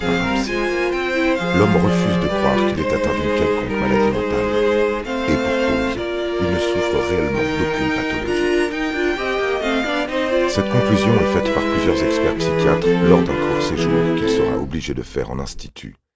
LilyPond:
<<
  \new Staff \with { instrumentName = "violin" } { \time 4/4 \tempo 4 = 131 f''4 gis''4 g''4 f''4 | d''2 c''2 | ais'4 c''2 f''4~ | f''4 d''2. |
g''2 ais''4 g''4~ | g''4 f''4 dis''8 d''4.~ | d''4 e''4 c''4 b'4 | a'4 b'4 gis'4 a'4 | }
  \new Staff \with { instrumentName = "violin" } { \time 4/4 gis'8 ais'8 c''2.~ | c''4 b'4 c''4 gis'4 | ais'4 gis'2 c''4~ | c''4 ais'2.~ |
ais'1 | dis''4. d''8 c''4 b'4~ | b'2~ b'8 a'8 gis'4 | a'8 g'8 f'4 e'2 | }
  \new Staff \with { instrumentName = "viola" } { \time 4/4 c'4 f'4. e'8 gis'4~ | gis'4 g'8 f'8 dis'2~ | dis'2. c'4~ | c'4 f'2. |
dis'2 f'4 dis'8 f'8 | g'4 c'8 d'8 dis'8 f'8 g'4~ | g'4 e'2~ e'8 d'8 | c'4 d'4 b4 c'4 | }
  \new Staff \with { instrumentName = "cello" } { \time 4/4 f8 g8 gis8 ais8 c'4 f4~ | f4 g4 gis2 | g4 gis2 a4~ | a4 ais2. |
dis4 dis'4 d'4 dis'8 d'8 | c'8 ais8 a8 b8 c'4 g4~ | g4 gis4 a4 e4 | f4 d4 e4 a,4 | }
>>